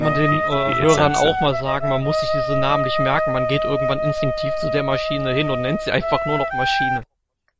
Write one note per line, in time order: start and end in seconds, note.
0.01 0.50 D#5
0.50 0.97 E5
0.97 1.47 F#5
1.50 1.63 E5
1.64 1.77 D#5
1.79 2.00 E5
2.00 6.00 D#5
6.00 6.50 E5
6.50 7.00 G5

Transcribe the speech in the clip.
man den äh, die Hörern Essenz, auch mal sagen. Man muss sich diese Namen nicht merken. Man geht irgendwann instinktiv zu der Maschine hin und nennt sie einfach nur noch Maschine.